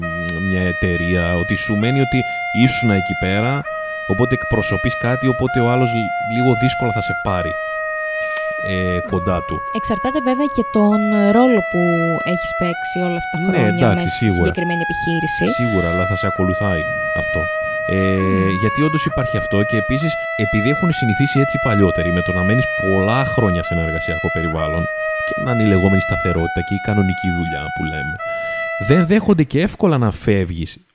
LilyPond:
\new Staff \with { instrumentName = "trumpet" } { \time 4/4 \tempo 4 = 66 dis''2 f''2 | dis''2 f''2 | dis''2 cis''2 | e''2 fis''2 |
gis''4 e''4 dis''2 | cis''4 dis''4 e''4 fis''8 e''8 | dis''2 e''4 dis''4 | e''4 fis''2 e''4 | }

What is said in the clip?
μια εταιρεία. Ότι σου μένει ότι ήσουν εκεί πέρα, οπότε εκπροσωπείς κάτι, οπότε ο άλλος λίγο δύσκολα θα σε πάρει ε, κοντά του. Εξαρτάται βέβαια και τον ρόλο που έχεις παίξει όλα αυτά τα ναι, χρόνια ναι, μέσα στη συγκεκριμένη επιχείρηση. Σίγουρα, αλλά θα σε ακολουθάει αυτό. Ε, Γιατί όντως υπάρχει αυτό και επίσης επειδή έχουν συνηθίσει έτσι παλιότεροι με το να μένεις πολλά χρόνια σε ένα εργασιακό περιβάλλον και να είναι η λεγόμενη σταθερότητα και η κανονική δουλειά που λέμε, δεν δέχονται και εύκολα να φεύγεις.